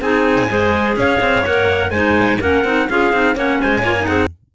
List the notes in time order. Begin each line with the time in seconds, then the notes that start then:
0.00 C4 D#4 G#4 G#5
0.48 G#3 G#4 C5
0.96 C#4 C#5 F5
1.20 C4
1.45 A#3 A#4 F#5
1.90 G#3 D#4 C5 G#5
2.39 A#3 C#4 A#4 F#5
2.64 C4 D#4
2.89 C#4 F4 G#4 F5
3.12 C4 D#4
3.34 A#3 C#4 C#5 F#5
3.61 G#3 C5 G#5
3.81 A#3 F4 C#5
3.99 D#4
4.06 C4 G#4 F#5